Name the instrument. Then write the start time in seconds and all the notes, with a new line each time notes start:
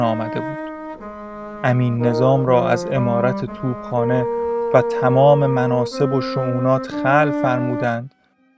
bassoon
0.00 D#4
0.99 G#3
1.98 D#3
2.46 F3
2.93 G3
3.46 G#3
3.94 A#3
5.90 C4
6.89 D4